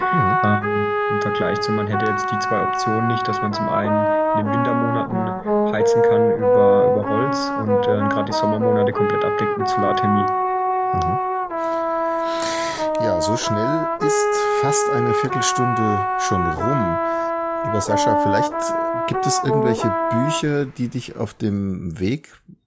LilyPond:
\new Staff \with { instrumentName = "trombone" } { \time 4/4 \tempo 4 = 94 fis'4 gis'2 fis'4~ | fis'4. e'8 dis'4 cis'4 | fis8 gis8 ais4 b4 cis'4 | b8 cis'8 dis'8 b8 gis'4 fis'4~ |
fis'2 e'2 | dis'4 e'4 gis'2 | fis'2 e'2 | d'4 e'4 fis'8 a8 e'4 | }